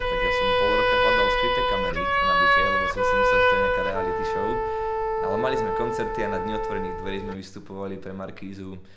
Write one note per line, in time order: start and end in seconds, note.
0.00 1.94 B4
1.94 2.93 C#5
2.96 3.93 B4
3.93 7.35 A4